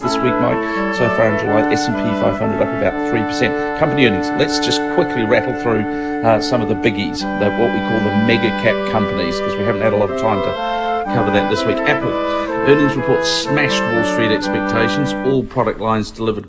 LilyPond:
<<
  \new Staff \with { instrumentName = "flute" } { \time 4/4 \tempo 4 = 125 a'8 b'8 cis''4 d''8 e''8 fis''4 | e''2 fis''2~ | fis''1~ | fis''2. g''4~ |
g''2 d''2~ | d''4 e''4 f''4 g''4 | e''4 d''4 c''4 b'4 | c''4 d''4 b'2 | }
  \new Staff \with { instrumentName = "oboe" } { \time 4/4 e'4 a'2. | b'4 a'2.~ | a'1~ | a'2. b'4~ |
b'1~ | b'4 c''2 b'4~ | b'8 a'8 b'4 a'4 gis'4 | a'2 g'2 | }
  \new Staff \with { instrumentName = "clarinet" } { \time 4/4 cis'8 d'8 e'4 a4 d'4~ | d'4 cis'4 d'2~ | d'1~ | d'1~ |
d'2 g'2~ | g'2 a'4 d'4 | e'1~ | e'4 d'2. | }
  \new Staff \with { instrumentName = "bassoon" } { \time 4/4 a,4 a8 g8 fis8 e8 d4 | g4 a4 d2~ | d1~ | d2. g4~ |
g1~ | g4 c'8 b8 a4 g4 | c'4 gis4 a4 e4 | a8 g8 fis4 g2 | }
>>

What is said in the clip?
this week, Mike. So far in July, S&P 500 up about 3%. Company earnings. Let's just quickly rattle through uh, some of the biggies, the, what we call the mega cap companies, because we haven't had a lot of time to cover that this week. Apple earnings report smashed Wall Street expectations. All product lines delivered